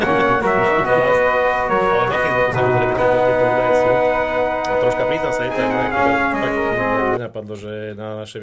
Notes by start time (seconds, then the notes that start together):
0.00 A#3 C#4 C#5 F#5
0.41 F#3 F#4 A#4 E5
0.85 B3 B4 D#5
1.68 F#3 A#4 C#5
2.10 B3 B4 D#5
2.52 B2 D#4 F#4 B4
2.96 B3 B4 F#5
5.48 C4 G#4 G#5
5.70 F#5
5.91 C#4 F5
6.32 G#3 D#5
6.55 A#4
6.76 C4 G#4
6.97 F#4